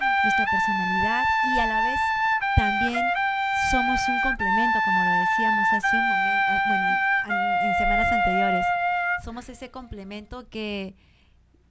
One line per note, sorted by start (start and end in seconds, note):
0.00 0.46 G5
0.46 2.41 A5
2.41 2.89 G5
2.94 3.15 F5
3.15 4.37 G5
4.38 5.82 A5
5.82 7.28 G5
7.28 9.23 F5